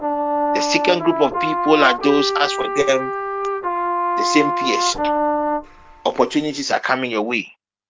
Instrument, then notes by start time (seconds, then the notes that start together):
trombone
0.00 D4
0.98 E4
1.33 F4
2.00 G4
3.63 F4
4.97 D4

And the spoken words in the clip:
The second group of people are those as for them, the same peers. Opportunities are coming your way.